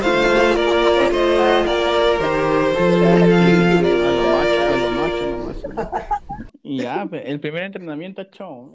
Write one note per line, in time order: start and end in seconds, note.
0.00 0.56 A3
0.00 2.19 F4
0.00 0.55 C5
0.00 0.56 F5
0.55 1.10 A#3
0.55 1.09 A#4
0.55 1.10 D5
1.10 1.65 A3
1.10 1.65 C5
1.10 1.66 D#5
1.65 2.19 A#3
1.65 2.73 A#4
1.65 2.19 D5
2.19 2.74 D#3
2.19 2.73 G4
2.19 3.28 C5
2.73 3.85 F3
2.73 5.49 F4
2.73 3.81 A4
3.30 3.83 F5
3.81 5.49 A#3
3.81 5.45 A#4
3.81 5.46 D5